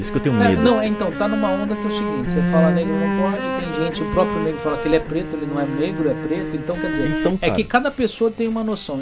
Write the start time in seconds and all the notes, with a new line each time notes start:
0.02 G#3
0.28 A#3
0.55 C4
0.86 G#3
1.12 C#4
1.67 G#3
2.25 F3
2.81 G3
3.36 C4
3.63 A#3
3.94 G#3
4.49 A#3
5.06 D#3
6.74 D#4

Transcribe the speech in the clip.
Isso que eu tenho É, medo. não, é, então, tá numa onda que é o seguinte, você fala negro não pode, tem gente, o próprio negro fala que ele é preto, ele não é negro, é preto, então quer dizer, Então, é que cada pessoa tem uma noção.